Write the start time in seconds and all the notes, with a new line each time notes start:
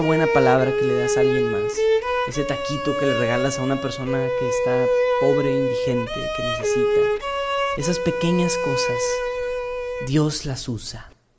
0.00 A#4
0.59 G#4
1.76 A4
2.02 B4
2.33 C#5
4.06 B4
6.06 D#5
6.62 G#4
7.20 C#5
7.79 B4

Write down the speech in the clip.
buena palabra que le das a alguien más, ese taquito que le regalas a una persona que está pobre, indigente, que necesita. Esas pequeñas cosas, Dios las usa